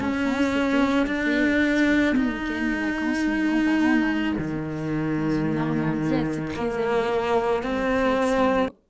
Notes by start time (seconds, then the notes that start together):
0.00 C#4
1.06 D4
2.15 D#4
4.37 D#3
6.55 A#3
7.63 C4